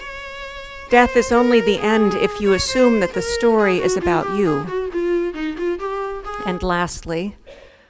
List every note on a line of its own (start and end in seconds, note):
0.00 0.89 C#5
0.89 1.32 C5
1.32 1.77 A#4
1.77 2.43 G#4
2.46 2.66 C#5
2.66 3.11 C5
3.13 3.57 A#4
3.59 3.78 G#4
3.78 4.00 F#4
4.01 4.21 F4
4.21 4.43 G4
4.45 4.67 G#4
4.67 4.89 F#4
4.92 5.34 F4
5.34 5.56 D#4
5.57 5.79 F4
5.79 6.23 G4
6.24 6.68 G#4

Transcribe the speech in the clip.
Death is only the end if you assume that the story is about you. And lastly,